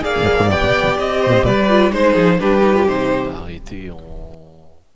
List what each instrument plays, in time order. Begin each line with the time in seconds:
0.00 cello A#3, viola G#4, violin D5 F5
0.50 cello B3, viola G4, violin G5
0.98 cello C4, violin D#5
1.21 violin C5
1.44 cello G3, violin B4 D5
1.69 viola F4
1.91 cello G#3, viola D#4, violin C5
2.12 cello F3, violin G#4
2.39 cello G3, viola D4, violin G4 B4
2.61 viola D#4
2.74 viola F4
2.86 cello C3, viola D#4, violin C5